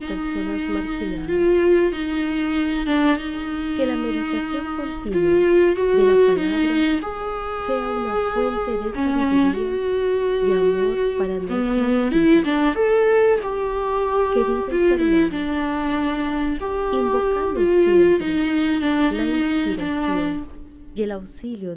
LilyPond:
\new Staff \with { instrumentName = "viola" } { \time 4/4 \tempo 4 = 94 dis'2 f'4 dis'4~ | dis'8 d'8 dis'2. | f'4 fis'4 dis'4 gis'4~ | gis'2 cis'4 fis'4~ |
fis'2 b4 e'8 d'8 | a'4 g'2 f'8 e'8 | d'2 g'4. f'8~ | f'8 dis'4 d'8 dis'4 d'4 | }